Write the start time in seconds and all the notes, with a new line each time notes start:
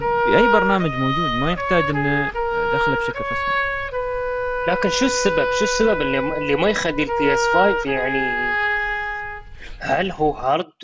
0.00 A#4
0.79 D#5
1.56 C#5
1.93 G#4
2.34 A#4
3.14 C#5
3.92 B4
7.07 A#4
7.86 G#4